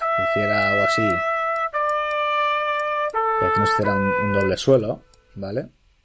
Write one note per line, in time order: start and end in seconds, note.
0.00 1.72 E5
1.72 3.12 D5
3.13 3.83 A4
3.84 4.53 B4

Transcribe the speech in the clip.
hiciera algo así, y aquí nos hiciera un doble suelo, ¿vale?